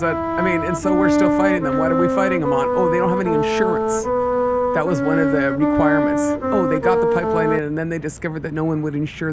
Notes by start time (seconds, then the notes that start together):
0.00 E4
0.82 D4
1.60 C4
2.42 B3
3.23 A3
4.02 B3
4.83 C#4
5.58 D4
6.40 C4
6.81 A#3
7.20 A3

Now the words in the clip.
that I mean, and so we're still fighting them. What are we fighting them on? Oh, they don't have any insurance. That was one of the requirements. Oh, they got the pipeline in, and then they discovered that no one would insure